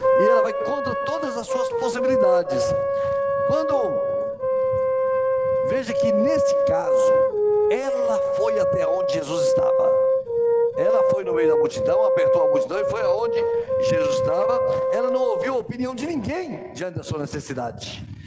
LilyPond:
\new Staff \with { instrumentName = "horn" } { \time 4/4 \tempo 4 = 123 c''4 cis''2 c''8 ais'8 | c''4 cis''2.~ | cis''4 c''2. | cis''2 c''4 gis'4 |
cis''2. c''4~ | c''4 ais'4 c''4 ais'4 | c''2 cis''8 c''8 ais'4 | c''1 | }